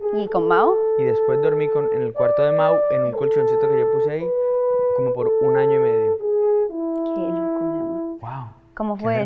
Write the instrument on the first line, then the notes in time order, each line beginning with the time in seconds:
horn
0.00 G#4
0.25 A4
2.15 D5
3.12 A4
4.18 B4
5.19 A4
6.19 G#4
6.69 E4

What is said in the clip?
¿Y con Mau? Y después dormí con, en el cuarto de Mau, en un colchoncito que yo puse ahí, como por un año y medio. Qué loco, mi amor. ¡Wow! ¿Cómo Qué fue eso?